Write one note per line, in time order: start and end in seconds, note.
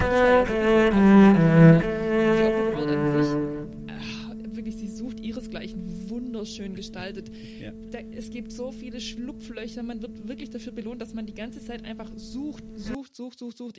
0.00 0.45 B3
0.48 0.92 A3
0.92 1.35 G3
1.35 1.80 E3
1.82 2.73 A3
2.74 3.63 D3
3.63 12.95 A3